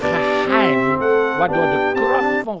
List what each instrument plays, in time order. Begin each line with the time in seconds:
0.00 tuba B3, trombone D4, horn G4, trumpet D5
0.45 tuba C4, trombone C4, trumpet E5
0.97 tuba A3, horn A4, trumpet F#5
1.46 tuba B3, trombone D4, horn G4, trumpet G5
1.93 tuba C4, trombone C4, trumpet A5
2.20 trombone D4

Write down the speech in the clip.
geheim waardoor de kracht van